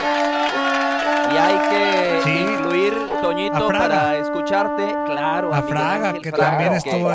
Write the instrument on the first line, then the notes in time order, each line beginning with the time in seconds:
trombone
0.00 D4
0.53 C#4
1.03 D4
2.06 C#4
3.12 D4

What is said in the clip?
Y hay que sí. incluir, Toñito, para escucharte, claro, a, a Miguel Fraga, Ángel que Fraga, también estuvo que,